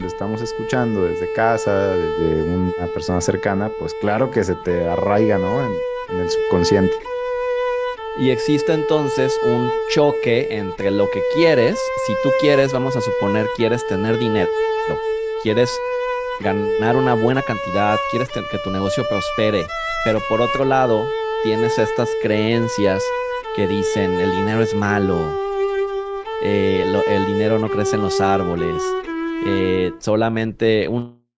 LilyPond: \new Staff \with { instrumentName = "violin" } { \time 4/4 \tempo 4 = 64 a'1~ | a'4 b'4. a'4 b'8~ | b'8 a'2. b'8~ | b'8 c''4 b'4 a'4.~ |
a'8 b'4 a'4 cis''4 d''8~ | d''4 e''8 cis''8 a'2 | b'4 a'4. g'4. | a'4. g'4 fis'8 e'4 | }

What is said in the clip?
lo estamos escuchando desde casa, desde una persona cercana, pues claro que se te arraiga, ¿no? En el subconsciente. Y existe entonces un choque entre lo que quieres, si tú quieres, vamos a suponer, quieres tener dinero, quieres ganar una buena cantidad, quieres que tu negocio prospere, pero por otro lado, tienes estas creencias que dicen el dinero es malo, eh, el dinero no crece en los árboles, eh, solamente un,